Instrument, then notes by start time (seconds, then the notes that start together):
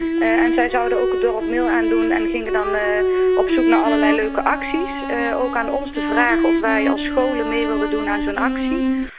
viola
0.00 E4
0.68 F#4
1.39 E4
2.45 F#4
2.62 G4
2.82 F#4
3.49 E4
3.84 D4
4.18 C#4
5.95 D4
6.28 E4
6.63 C#4
6.95 D4
8.34 C4